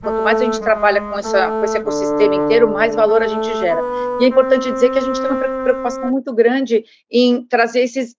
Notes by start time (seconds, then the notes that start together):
0.03 A3
0.60 G#3
1.22 A3
1.83 D3
3.06 A3
3.68 B3
4.29 C4